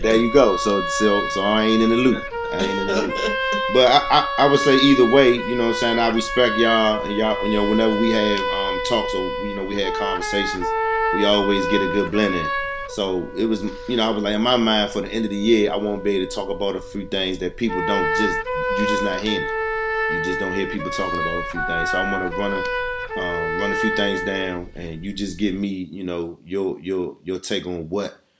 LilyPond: \new Staff \with { instrumentName = "oboe" } { \time 4/4 \tempo 4 = 78 cis''2. ais'4 | c''4 cis''2 b'4 | cis''4 b'2.~ | b'8. a'8 gis'8 a'4 b'4 cis''16~ |
cis''8. b'2.~ b'16~ | b'2. a'4 | b'4 a'2 cis''4 | fis'4 b'4 a'2 | }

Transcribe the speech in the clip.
There you go. So, so, so I ain't in the loop. I ain't in the loop. But I, I, I would say either way, you know what I'm saying? I respect y'all and y'all, you know, whenever we have um talks or, you know, we had conversations, we always get a good blending. So it was, you know, I was like, in my mind, for the end of the year, I won't be able to talk about a few things that people don't just, you just not hearing it. You just don't hear people talking about a few things. So I want to run a, um, run a few things down, and you just give me, you know, your your your take on what